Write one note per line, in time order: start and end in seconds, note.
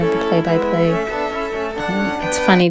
0.00 0.44 A3
0.00 0.44 C#4
0.00 0.86 E4
0.00 0.44 A4
0.45 0.85 G#3
0.45 0.87 B3
0.45 1.76 E5
0.85 1.07 A3
0.85 1.08 C#4
0.85 2.17 A4
1.09 1.30 B3
1.09 1.32 D4
1.30 1.51 C#4
1.30 1.52 E4
1.52 1.76 A3
1.52 1.74 C#4
1.75 2.62 D4
1.75 1.97 D4
1.75 2.20 F#5
1.97 2.19 C#4
2.19 2.62 B3
2.19 2.62 B4
2.19 2.62 G5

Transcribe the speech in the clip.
of the play by play. It's funny